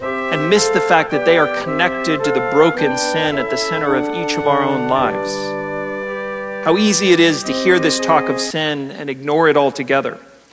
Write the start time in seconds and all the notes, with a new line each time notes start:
0.00 C4 G4 C5 E5
0.53 A3 A4 F5
1.09 B3 G4 D5 G5
1.62 C4 C5 E5
2.19 A3 A4 F5
2.72 B3 D4 B4 G5
3.30 C#4 E4 A4 E5
3.85 D4 F#5
4.40 D3
4.94 G3 B4 D5
6.06 G4
7.43 C4 C5 D#5
7.98 G#4